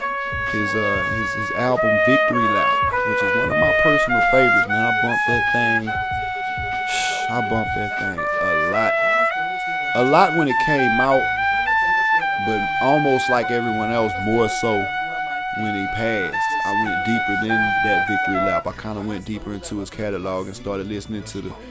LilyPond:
\new Staff \with { instrumentName = "trumpet" } { \time 4/4 \tempo 4 = 103 cis''2. dis''4 | cis''4 b'4 dis''4 f''4 | fis''8. gis''4~ gis''16 fis''2~ | fis''2 d''4 e''4 |
fis''2 a''8 g''8 fis''8 g''8 | a''4 g''2 fis''4~ | fis''1 | a''4 fis''4 g''4 fis''8 e''8 | }